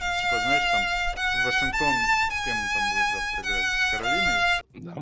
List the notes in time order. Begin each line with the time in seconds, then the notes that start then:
0.00 F5
1.16 F#5
1.72 A5
2.30 G#5
3.42 F#5
4.03 F5